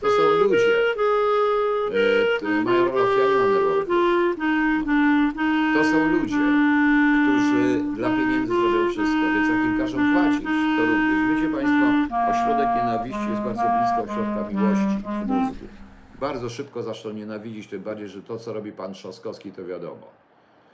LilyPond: \new Staff \with { instrumentName = "clarinet" } { \time 4/4 \tempo 4 = 124 gis'4 ais'4 gis'2 | ais'4 dis'8 f'8 g'2 | f'4 dis'4 d'4 dis'4~ | dis'4 d'2.~ |
d'8 dis'4 f'4 dis'4.~ | dis'8 d'4 dis'2~ dis'8 | d'4 ais2 gis4 | ais4 gis4 g4 gis8 c'8 | }